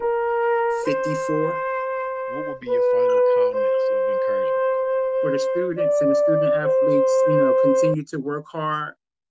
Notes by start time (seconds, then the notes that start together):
0.00 A#4
0.84 C5
2.66 B4
3.53 C5
5.76 D5
6.63 C5